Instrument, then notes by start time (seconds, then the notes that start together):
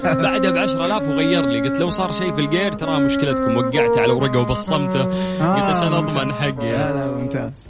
bassoon
0.00 C4
0.94 C#4
1.85 G#3
2.81 C#4
3.27 C4
3.72 A#3
4.17 G#3
4.65 F#3
5.60 G#3
6.55 C#3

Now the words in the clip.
بعدها ب 10000 وغير لي. قلت لو صار شيء في الجير ترى مشكلتكم. وقعته على ورقة وبصمته. قلت عشان أضمن. حقي. لا لا ممتاز.